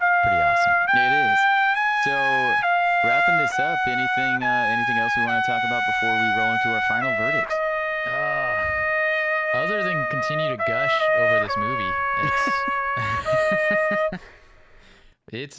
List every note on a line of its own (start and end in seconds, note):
0.00 0.87 F5
0.87 1.75 G5
1.75 2.62 G#5
2.62 3.51 F5
3.51 4.39 F#5
4.40 5.27 G#5
5.27 7.01 F#5
7.01 7.45 E5
7.49 10.58 D#5
10.58 10.99 E5
10.99 11.43 D#5
11.47 13.24 C#5
13.24 14.13 D#5